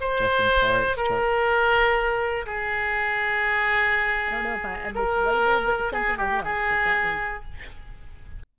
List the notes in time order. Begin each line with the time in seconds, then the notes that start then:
0.00 C5
0.96 A#4
2.46 G#4
4.95 A#4
5.92 G#4
6.17 G4
6.44 G#4